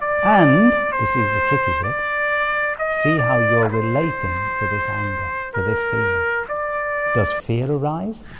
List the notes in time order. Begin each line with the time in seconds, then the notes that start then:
0.00 D5
0.91 C5
1.83 D5
2.78 D#5
3.18 D5
3.71 C5
5.53 A#4
6.48 D5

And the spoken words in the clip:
And, this is the tricky bit, see how you're relating to this anger, to this feeling. Does fear arise?